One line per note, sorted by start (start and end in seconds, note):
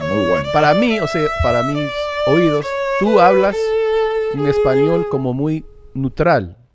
0.00 0.43 C#5
0.43 0.87 D5
0.89 1.74 E5
1.74 2.61 D5
2.62 3.05 C#5
3.05 3.49 B4
3.51 4.37 A4
4.37 5.24 G#4